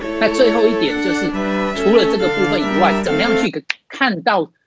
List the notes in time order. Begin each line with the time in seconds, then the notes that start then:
0.00 A3 E4 A4 C#5
0.87 D4 F#5
1.32 G3 B4 E5
1.74 A3 C#4 A4
2.18 D3 D4 F5
2.59 G3 A#4 E5
3.04 A3 C4 A4 F5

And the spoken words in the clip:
那最后一点就是，除了这个部分以外，怎么样去看到？